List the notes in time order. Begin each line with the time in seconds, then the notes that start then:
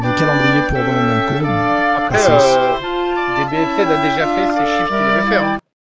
0.00 B3 D4 D5 G5
0.71 C#4 A4 E5
1.41 D4 D5 F5
2.08 E4 G4 C5 G5
2.80 F4 A5
3.16 D5
3.47 C#4 E4 E5
3.85 G5
4.18 D4 F4 F5
4.55 A4 D5
4.88 G3 A#4 E5
5.23 E4 F5
5.42 G5